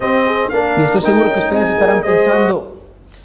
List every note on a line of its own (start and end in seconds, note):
0.00 0.49 C4
0.00 0.52 C4
0.00 0.25 G4
0.00 0.49 D#5
0.25 0.50 G#4
0.49 1.02 A#3
0.49 1.03 D4
0.49 1.53 A#4
0.49 1.00 F5
1.02 1.27 D#4
1.02 2.05 D#4
1.02 1.54 G5
1.27 1.51 C#4
1.51 1.76 C4
1.51 2.03 G#4
1.51 2.02 G#5
1.78 2.03 A#3
2.02 2.51 G#3
2.02 2.30 G#4
2.02 2.51 C5
2.02 2.51 D#5
2.30 2.51 F#4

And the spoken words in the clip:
Y estoy seguro que ustedes estarán pensando,